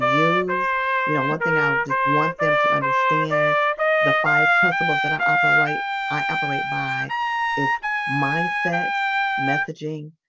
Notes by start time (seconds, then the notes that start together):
0.00 D5
0.48 C5
1.39 A#4
1.89 C5
2.38 D5
2.81 C5
3.29 D5
3.78 D#5
4.25 F5
4.71 G5
5.19 F5
5.66 G5
7.08 A#5
7.82 G#5
8.72 G5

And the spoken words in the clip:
use. You know, one thing I just want them to understand the five principles that I operate I operate by is mindset, messaging,